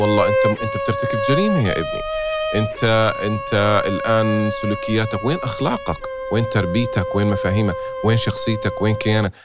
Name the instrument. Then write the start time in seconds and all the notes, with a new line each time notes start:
violin
0.00 C5
0.57 C#5
1.64 D#5
2.76 C#5
6.00 C5